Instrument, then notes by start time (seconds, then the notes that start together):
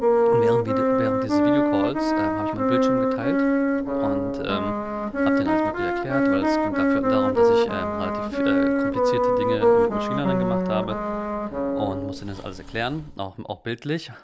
bassoon
0.00 A#3
0.66 C4
1.27 D4
1.93 D#4
2.56 C4
3.19 C#4
3.84 C#3
4.47 G#3
5.12 C#4
5.44 D#4
5.73 F4
6.08 C#4
6.40 D#4
6.71 C#4
7.01 C4
7.34 A#3
7.67 G#3
8.30 C#4
8.93 B3
9.60 A#3
9.88 G#3
10.23 F#3
10.87 G#3
11.50 C#3